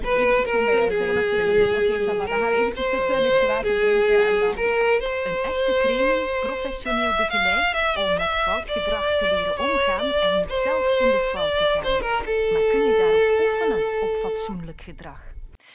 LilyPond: \new Staff \with { instrumentName = "violin" } { \time 4/4 \tempo 4 = 132 b'4 ais'4 gis'2~ | gis'4 ais'4 c''2 | gis'2 ais'4 c''4~ | c''2. e''4 |
f''4 e''8 d''8 e''4 d''4~ | d''4 cis''4 d''4 c''4~ | c''4 d''4 c''8 ais'8 a'4~ | a'1 | }